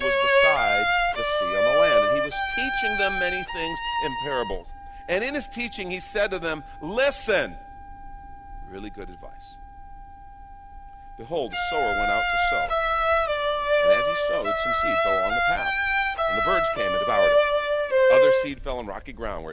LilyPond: \new Staff \with { instrumentName = "violin" } { \time 4/4 \tempo 4 = 104 cis''4 f''4 d''2 | g''2 ais''2 | g''1~ | g''1~ |
g''1 | f''2 e''4 d''4~ | d''4 e''4. f''8 g''4 | e''4 d''2 c''4 | }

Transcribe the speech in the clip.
was beside the sea on the land. And he was teaching them many things in parables. And in his teaching, he said to them, Listen. Really good advice. Behold, the sower went out to sow. And as he sowed, some seed fell along the path, and the birds came and devoured it. Other seed fell on rocky ground where